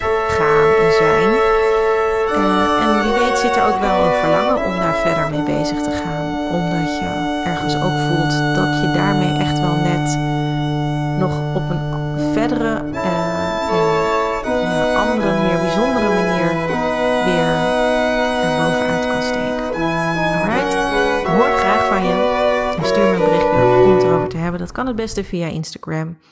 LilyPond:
<<
  \new Staff \with { instrumentName = "violin" } { \time 4/4 \tempo 4 = 79 e''2. fis''4~ | fis''4 d''4 e''4 fis''4~ | fis''1~ | fis''1~ |
fis''4 a''2 fis''4 | gis''2 fis''2~ | fis''2 gis''4 fis''4 | e''4 d''4 cis''8 b'4. | }
  \new Staff \with { instrumentName = "viola" } { \time 4/4 cis''2. d''4 | cis''4 b'4 a'2~ | a'1~ | a'1~ |
a'2 cis''4 b'4~ | b'1~ | b'2. ais'8 b'8 | cis''4 b'4 ais'4 fis'4 | }
  \new Staff \with { instrumentName = "trombone" } { \time 4/4 a'1 | fis'2 e'4 d'4~ | d'1~ | d'1~ |
d'4 e'2 dis'4 | e'2 dis'2~ | dis'2 e'8 dis'8 cis'4 | fis'2 e'8 d'4. | }
  \new Staff \with { instrumentName = "tuba" } { \time 4/4 a2. d'4 | ais4 b4 cis'4 d'4~ | d'2 d2~ | d1 |
d'4 cis'4 a4 b4 | e8 fis8 gis8 e8 b2~ | b2 e4 fis8 gis8 | ais4 b4 fis4 b,4 | }
>>